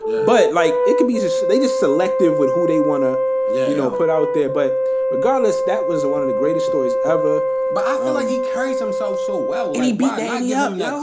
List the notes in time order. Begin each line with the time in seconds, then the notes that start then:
0.00 A4
0.54 B4
1.12 C5
3.89 B4
4.45 C5